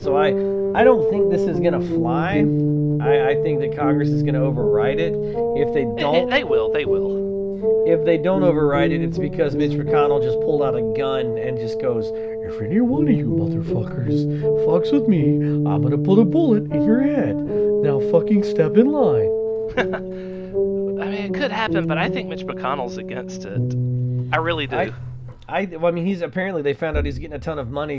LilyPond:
\new Staff \with { instrumentName = "tuba" } { \time 4/4 \tempo 4 = 79 g4 a8 g8 f8 e8 d4 | a4 d4 gis4 ais4 | b8 a8 g4 a4 d8 e8 | fis8 d8 a2.~ |
a4 d8 e8 fis8 d8 a4 | d2 d'4 gis4~ | gis4 a4 fis4 g4 | fis8 e8 fis2 b,4 | }